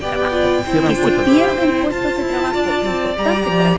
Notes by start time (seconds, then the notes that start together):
0.00 B3 G4 D5 G5
0.31 F4
0.65 C4 E4 C5
0.94 D4 F4
1.25 E4 G4
1.57 C4 E4
1.89 F4 A5
2.20 E4
2.54 D4 D5
2.84 C4
3.16 G3 G4 A#5
3.48 F3